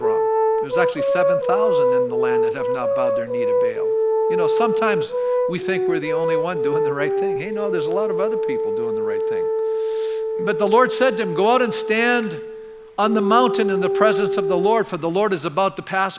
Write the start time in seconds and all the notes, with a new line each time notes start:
0.01 A4
0.69 B4
0.95 C#5
1.41 B4
2.08 A4
2.56 B4
2.79 C#5
3.27 B4
3.73 A4
5.09 B4
5.57 F#4
6.02 B4
6.51 A4
6.97 G4
7.43 A4
13.01 G4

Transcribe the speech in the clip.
wrong. There's actually 7,000 in the land that have not bowed their knee to Baal. You know, sometimes we think we're the only one doing the right thing. Hey, no, there's a lot of other people doing the right thing. But the Lord said to him, Go out and stand on the mountain in the presence of the Lord, for the Lord is about to pass